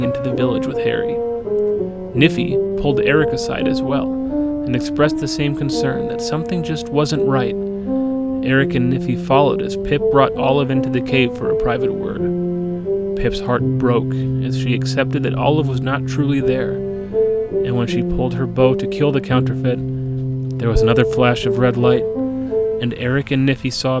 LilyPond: \new Staff \with { instrumentName = "tuba" } { \time 4/4 \tempo 4 = 84 cis'8 c'8 ais4 gis8 fis8 f8 g8 | gis8 ais8 c'4 d'4 dis'4 | ais2 g4 c'4 | f4 g4 a8 b8 c'8 b8 |
a8 g8 f4 g4 c4~ | c2. g4 | a8 g8 f4 g4 c4~ | c4 a4 g8 a8 c'8 a8 | }